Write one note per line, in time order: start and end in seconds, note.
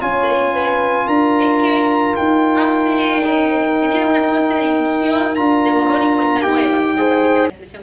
0.00 1.07 C#4
0.00 3.21 F4
0.00 0.53 C#5
0.00 1.07 G#5
0.53 1.05 B4
1.05 2.14 D4
1.05 6.94 A#4
1.05 2.15 A#5
2.15 5.37 D#4
2.15 5.35 G5
3.23 5.36 D#4
5.35 6.43 D4
5.35 6.41 F4
5.35 6.41 A#5
6.41 7.50 D#4
6.41 6.95 G4
6.41 7.48 G5
6.97 7.50 G#4
6.97 7.50 C5